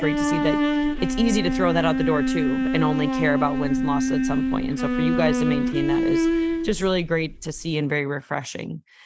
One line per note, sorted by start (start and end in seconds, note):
0.00 0.95 D4
0.98 4.77 C4
4.77 5.72 B3
5.73 6.68 E4